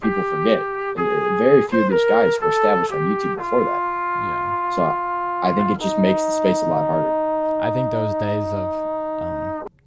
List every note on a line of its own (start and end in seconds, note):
0.02 0.96 G4
0.96 1.69 G#4
1.71 1.91 C5
1.91 2.39 A#4
2.41 2.89 A4
2.90 3.38 G4
3.38 5.79 F4
5.79 9.66 D#4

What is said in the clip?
people forget. It- it- very few of those guys were established on YouTube before that. Yeah. So I, I think it just makes the space a lot harder. I think those days of um,